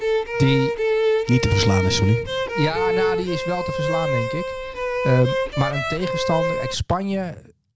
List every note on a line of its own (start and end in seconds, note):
0.00 0.25 A4
0.26 0.76 A#4
0.77 1.25 A4
1.25 2.25 A#4
2.25 2.47 C5
2.47 2.72 A#4
2.73 3.23 A4
3.26 4.74 C5
4.74 5.23 B4
5.23 5.48 C5
5.52 5.73 D5
5.73 5.98 E5
6.00 6.75 C5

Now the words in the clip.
die Niet te verslaan is, Soelie. ja, nou, die is wel te verslaan, denk ik. Ehm, maar een tegenstander... Kijk, Spanje